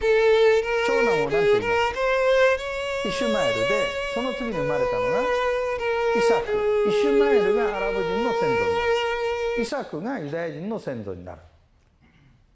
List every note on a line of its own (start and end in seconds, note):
0.01 0.62 A4
0.62 1.27 A#4
1.29 1.61 G#4
1.61 1.93 A#4
1.94 2.57 C5
2.57 4.51 C#5
4.51 5.78 B4
5.78 6.42 A#4
6.45 7.73 G#4
7.73 9.67 A#4